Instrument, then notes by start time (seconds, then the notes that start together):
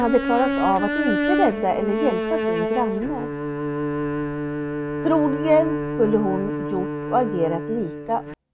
cello
0.00 C#4
0.76 D4
1.49 A3
3.05 D3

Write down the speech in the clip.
hade klarat av att inte rädda eller hjälpa sin granne. Troligen skulle hon gjort och agerat lika